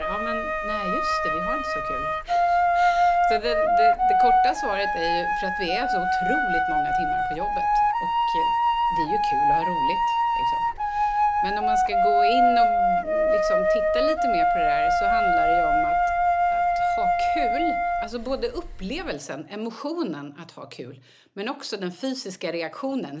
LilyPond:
\new Staff \with { instrumentName = "flute" } { \time 4/4 \tempo 4 = 106 dis''1 | f''2 dis''8 f''8 fis''4 | gis''2 fis''2~ | fis''4 gis''4 ais''2 |
gis''4 ais''2 gis''4~ | gis''8 fis''8 f''2 dis''4~ | dis''4 f''2.~ | f''1 | }